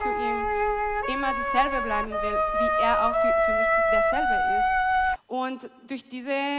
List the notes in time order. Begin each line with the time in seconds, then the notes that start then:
0.00 G#4
1.02 C#5
2.10 D#5
3.11 E5
4.12 F#5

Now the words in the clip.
für ihn immer dieselbe bleiben will, wie er auch für, für mich derselbe ist. Und durch diese